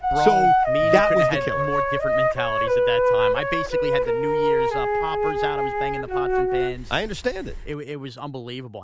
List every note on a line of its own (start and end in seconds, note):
0.00 0.64 F#5
0.64 1.31 D#5
1.33 1.99 C#5
1.99 2.33 D#5
2.35 2.66 C#5
2.66 3.34 B4
3.34 3.67 C#5
3.70 4.04 B4
4.05 4.70 A#4
4.70 6.05 G#4
6.07 6.74 F#4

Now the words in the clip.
Bro, so me that was had killer. more different mentalities at that time. I basically had the New Year's uh, poppers out. I was banging the pots and pans. I understand it. it, it was unbelievable.